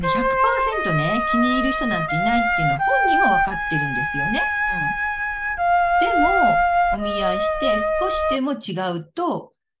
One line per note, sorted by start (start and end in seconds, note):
0.02 0.71 C5
0.71 2.08 D#5
2.08 2.77 F5
2.78 3.48 G5
3.49 5.57 G#5
5.57 6.96 F5
6.97 8.36 D#5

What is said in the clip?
ね、100%ね、気に入る人なんていないっていうのは本人も分かってるんですよね。うん。でも、お見合いして少しでも違うと、